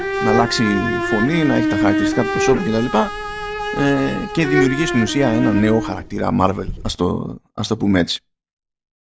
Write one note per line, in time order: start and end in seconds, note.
0.00 0.42 G4
0.43 1.28 F4
1.28 2.12 D#4
2.12 2.54 G4
2.57 4.43 G#4
4.43 4.65 F#4
4.65 5.06 F4
5.06 5.91 D#4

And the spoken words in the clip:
να αλλάξει φωνή, να έχει τα χαρακτηριστικά του προσώπου κτλ ε, και δημιουργεί στην ουσία ένα νέο χαρακτήρα Marvel, ας το, ας το πούμε έτσι.